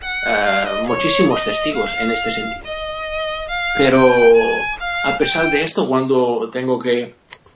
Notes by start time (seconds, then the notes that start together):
0.01 F#5
0.44 F5
0.64 D#5
0.87 C#5
1.30 D#5
1.73 F5
2.64 D#5
3.47 F5
3.91 G5
4.34 G#5
4.79 F5
5.20 G5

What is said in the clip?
eh, muchísimos testigos en este sentido. Pero a pesar de esto, cuando tengo que